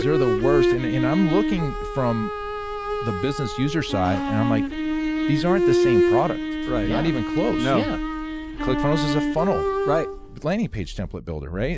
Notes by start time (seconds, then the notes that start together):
0.00 F#4
0.40 F4
0.78 D#4
1.57 G#4
3.90 C#4
4.71 D#4
5.45 F4
6.22 D#4
8.58 D4
9.37 G4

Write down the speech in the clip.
They're the worst. And and I'm looking from the business user side, and I'm like, these aren't the same product. Right. Not even close. No. Yeah. ClickFunnels is a funnel Right. landing page template builder, right?